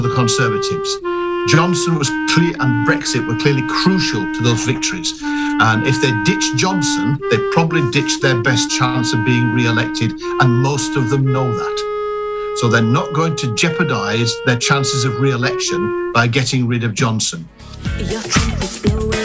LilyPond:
\new Staff \with { instrumentName = "clarinet" } { \time 4/4 \tempo 4 = 119 g'2 f'2 | dis'4 d'4 dis'2~ | dis'2~ dis'16 d'4 dis'8.~ | dis'4~ dis'16 d'4 g'4 f'8 dis'16~ |
dis'16 f'8 d'8 dis'2~ dis'8.~ | dis'16 f'4 dis'4 gis'4.~ gis'16~ | gis'2. ais'4~ | ais'4 gis'4. fis'8 f'4 | }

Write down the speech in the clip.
the Conservatives. Johnson was clear, and Brexit were clearly crucial to those victories. And if they ditch Johnson, they probably ditch their best chance of being re-elected, and most of them know that. So they're not going to jeopardise their chances of re-election by getting rid of Johnson.